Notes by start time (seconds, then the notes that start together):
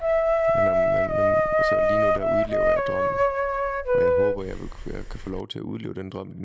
0.00 E5
1.08 D#5
2.19 E5
2.49 D#5
2.75 C#5
3.84 B4